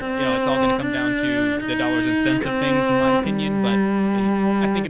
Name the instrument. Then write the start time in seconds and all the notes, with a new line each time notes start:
cello
0.00 C4
0.80 D4
1.60 D#4
2.44 C4
3.23 G3